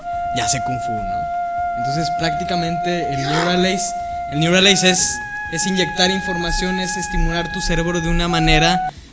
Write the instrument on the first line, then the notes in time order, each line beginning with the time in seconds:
flute
0.00 F5
4.63 F#5
4.95 G#5
8.26 F#5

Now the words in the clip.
ya sé Kung Fu, ¿no? Entonces prácticamente el Neuralace, el es, es inyectar información, es estimular tu cerebro de una manera